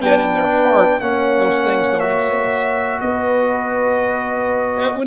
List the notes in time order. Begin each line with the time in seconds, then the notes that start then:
0.00 B3 D4 B4 G5
0.99 A#3 C#4 C#5 F#5
1.99 F#4 E5
3.00 B3 B4 D#5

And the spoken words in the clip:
yet in their heart, those things don't exist. And when